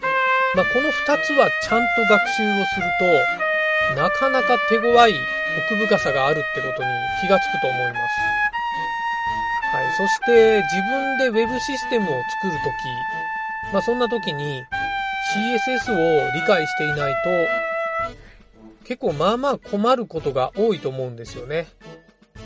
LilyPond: \new Staff \with { instrumentName = "trumpet" } { \time 4/4 \tempo 4 = 106 c''4 d''4 dis''4 f''4 | g''4 f''4 dis''4 d''4~ | d''8 dis''2.~ dis''8 | g''2 gis''4 ais''4~ |
ais''4 a''4 g''2 | a''1~ | a''2 g''2 | fis''2 e''2 | }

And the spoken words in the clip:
まあ、この二つはちゃんと学習をすると、なかなか手強い奥深さがあるってことに気がつくと思います。はい。そして自分で Web システムを作るとき、まあ、そんなときに CSS を理解していないと 結構まあまあ困ることが多いと思うんですよね。